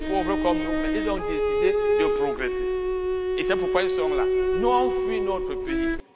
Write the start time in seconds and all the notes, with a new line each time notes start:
0.01 D#4
1.18 G#4
2.38 F#4
5.67 E4